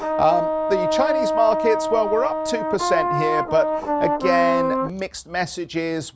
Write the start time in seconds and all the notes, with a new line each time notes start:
0.00 D#4
2.78 F4
3.47 D#4
3.85 D4
4.19 C4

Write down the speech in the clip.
Um, the Chinese markets, well, we're up 2% here, but again, mixed messages.